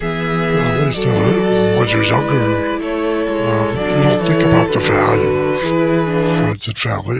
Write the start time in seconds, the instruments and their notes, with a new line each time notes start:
0.00 cello E3, viola B3, violin G#4 E5
0.92 cello F#3, viola F#4, violin A4 D5
1.86 cello G#3, viola E4, violin B4
2.80 cello A3, violin A4 C#5
3.28 cello G#3
3.75 cello F#3, viola D4, violin D5
4.19 cello E3, viola E4, violin C#5
4.67 cello D3, viola F#4, violin B4
5.61 cello E3, viola E4, violin G#4
6.06 viola D4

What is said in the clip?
at least uh, when you're younger, um, you don't think about the value of friends and family.